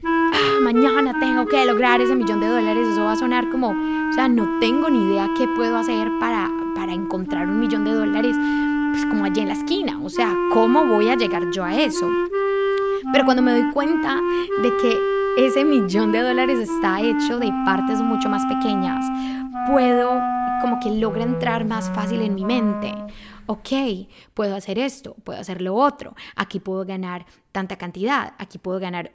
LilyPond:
\new Staff \with { instrumentName = "clarinet" } { \time 4/4 \tempo 4 = 83 e'8 gis'8 a'8 dis'8 gis'8 fis'8 e'4~ | e'4 dis'4 e'2~ | e'2 d'2~ | d'2 f'2 |
dis'8 f'8 g'4 c'8 d'8 dis'8 f'8 | g'2 e'8 f'8 e'8 d'8 | c'2. b4~ | b4 e4 fis4 gis4 | }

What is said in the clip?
ah, mañana tengo que lograr ese millón de dólares, eso va a sonar como, o sea, no tengo ni idea qué puedo hacer para, para encontrar un millón de dólares, pues como allí en la esquina, o sea, ¿cómo voy a llegar yo a eso? Pero cuando me doy cuenta de que ese millón de dólares está hecho de partes mucho más pequeñas, puedo como que logra entrar más fácil en mi mente. Ok, puedo hacer esto, puedo hacer lo otro, aquí puedo ganar tanta cantidad, aquí puedo ganar